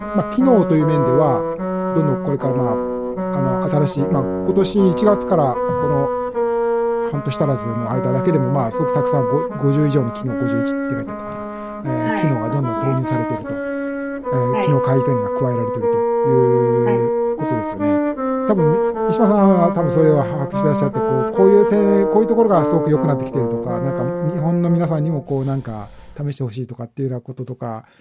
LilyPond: \new Staff \with { instrumentName = "bassoon" } { \time 4/4 \tempo 4 = 76 gis8 fis8 e4 fis4 b,4 | fis4 fis,4 b,4 b4 | ais4 gis4 fis4 b4 | gis4 cis'4 gis4 dis'4 |
e'8 dis'8 cis'4 b2 | ais2 dis'8 d'8 c'8 ais8 | a8 g8 f4 g8 a8 ais8 dis8~ | dis8 d8 c8 ais,8 f2 | }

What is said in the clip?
まあ、機能という面では、どんどんこれからまあ、あの、新しい、まあ、今年1月からこの 半年足らずの間だけでも、まあ、すごくたくさん50以上の機能、51って書いてあったかな、えー、はい、機能がどんどん投入されていると、えー、機能改善が加えられているということですよね。はい、多分三島さんは多分それを把握し出しちゃって、こう、こういう点、こういうところがすごく良くなってきてるとか、なんか日本の皆さんにもこうなんか試してほしいとかっていうようなこととか、